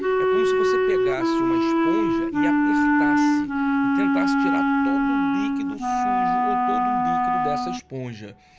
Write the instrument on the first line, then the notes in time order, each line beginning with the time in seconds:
clarinet
0.00 F#4
1.16 E4
2.31 D4
3.46 C#4
5.78 B3